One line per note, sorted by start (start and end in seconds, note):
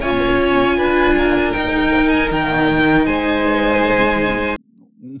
0.00 0.78 C#4
0.00 1.54 F4
0.00 0.76 C#5
0.00 1.51 G#5
0.77 1.54 D4
0.77 1.15 B4
1.17 3.06 A#4
1.51 4.56 D#4
1.51 2.31 D#4
1.51 2.08 G5
2.09 2.28 G#5
2.31 3.06 D#3
2.31 3.05 G5
3.05 4.56 G#3
3.05 4.56 C5
3.05 4.56 G#5